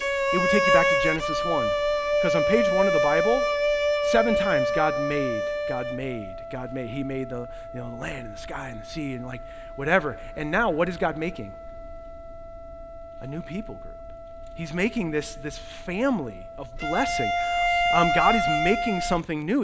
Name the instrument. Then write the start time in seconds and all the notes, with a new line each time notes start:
violin
0.00 C#5
1.19 D5
5.98 E5
16.79 F5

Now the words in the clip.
it would take you back to Genesis 1. Because on page one of the Bible, seven times God made, God made, God made. He made the, you know, the land and the sky and the sea and like whatever. And now what is God making? A new people group. He's making this, this family of blessing. Um, God is making something new.